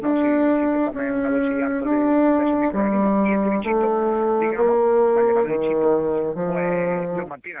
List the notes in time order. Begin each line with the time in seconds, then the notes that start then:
0.00 D4
0.93 C#4
1.83 D4
2.73 G3
3.63 A3
4.56 A#3
5.46 D#3
6.34 F3